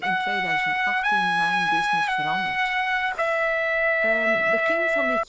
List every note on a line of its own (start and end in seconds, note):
0.02 1.02 F#5
1.02 2.08 G#5
2.08 3.13 F#5
3.17 5.23 E5